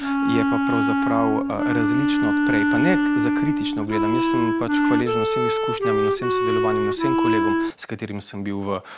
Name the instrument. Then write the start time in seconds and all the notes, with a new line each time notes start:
clarinet
0.00 C#4
1.55 D4
3.87 E4
4.64 D4
5.03 A4
5.79 G4
6.18 F#4
6.96 E4